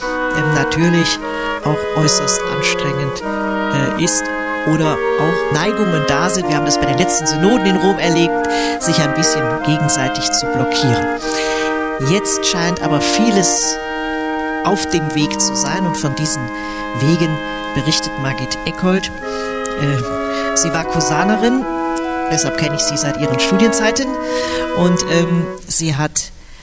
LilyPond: <<
  \new Staff \with { instrumentName = "flute" } { \time 4/4 \tempo 4 = 75 b'4. cis''8 dis''4 cis''4 | dis''4 c''4 ais'8 gis'8 dis''4 | f''4 g''4 f''4 dis''4 | f''2 dis''2 |
f''4 g''2 ais''4 | gis''1~ | gis''4 e''4 fis''4 gis''8 fis''8 | e''2 dis''4 cis''4 | }
  \new Staff \with { instrumentName = "oboe" } { \time 4/4 fis'4 gis'8 ais'8 b'2 | ais'4 gis'4 cis''4 c''4 | ais'2~ ais'8 gis'8 g'4 | c''4 ais'8 gis'8 g'4 ais'4~ |
ais'1 | c''1 | dis''4 cis''4 b'8. fis'16 b'4~ | b'4 cis''4 b'2 | }
  \new Staff \with { instrumentName = "clarinet" } { \time 4/4 dis'2 gis'2 | dis'2 g'4 gis'4 | f'4 dis'4 d'4 dis'4~ | dis'4 d'4 dis'4 g'4 |
f'4 dis'2.~ | dis'1 | gis'2 fis'4 e'4~ | e'8 dis'8 cis'4 dis'8 e'8 fis'4 | }
  \new Staff \with { instrumentName = "bassoon" } { \time 4/4 b8 ais8 gis4. fis8 f4 | g4 gis4 ais4 c'4 | d'4 dis'4 ais4 c'8 ais8 | gis4 ais4 dis4 dis'4 |
d'4 dis'2 g4 | gis1 | c'4 cis'4 dis'4 e'4 | gis4 ais4 b4 fis4 | }
>>